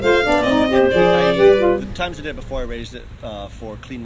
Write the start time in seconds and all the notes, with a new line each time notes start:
0.00 A3 F4 C5 F5
0.23 B3 D4 D5
0.42 C4 D#4 D#5
0.68 G4 C5
0.90 F3 G#4 D5
1.35 G3 G4 B4
1.57 F4